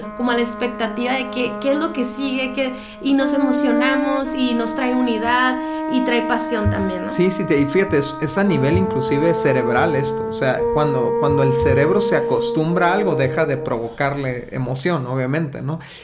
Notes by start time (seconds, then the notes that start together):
0.00 G#3
3.16 D4
4.22 D#4
8.44 A3
10.55 A#3
12.65 D#3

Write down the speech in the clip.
como a la expectativa de qué, qué es lo que sigue que, y nos emocionamos y nos trae unidad y trae pasión también, ¿no? Sí, sí, y fíjate, es, a nivel inclusive cerebral esto, o sea, cuando, cuando el cerebro se acostumbra a algo deja de provocarle emoción, obviamente, ¿no?